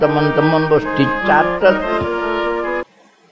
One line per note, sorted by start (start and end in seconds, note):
0.00 0.81 D#3
0.00 1.21 D#4
0.00 0.81 G4
0.00 0.80 A#4
0.81 1.21 G#3
0.81 1.59 G#4
0.81 1.20 C5
1.20 1.40 G3
1.20 1.61 F4
1.20 1.60 D5
1.40 1.60 F3
1.59 1.81 G3
1.59 1.84 D#4
1.59 1.79 A#4
1.59 2.02 D#5
1.80 2.02 A3
1.80 2.83 F4
1.80 2.00 C5
2.02 2.21 A#3
2.02 2.62 A#4
2.02 2.83 D5
2.21 2.41 A3
2.43 2.63 A#3
2.62 2.83 B3
2.62 2.82 G#4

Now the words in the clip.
teman-teman wis dicatet